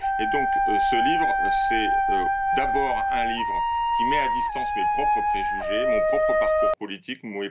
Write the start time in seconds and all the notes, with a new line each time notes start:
0.00 G5
3.36 A#5
4.48 G#5
5.60 D#5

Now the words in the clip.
Et donc, ce livre, c'est d'abord un livre qui met à distance mes propres préjugés, mon propre parcours politique, mes